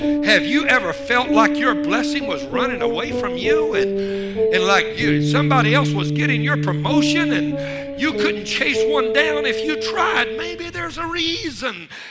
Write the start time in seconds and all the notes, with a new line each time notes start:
0.00 D4
0.61 C#4
1.26 D4
2.19 C#4
2.51 B3
2.78 A#3
3.10 B3
3.43 A3
3.72 G3
4.35 A3
4.99 D3
6.87 D4
7.49 C#4
8.11 G#3
8.72 A3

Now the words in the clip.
Have you ever felt like your blessing was running away from you and and like you somebody else was getting your promotion and you couldn't chase one down if you tried? Maybe there's a reason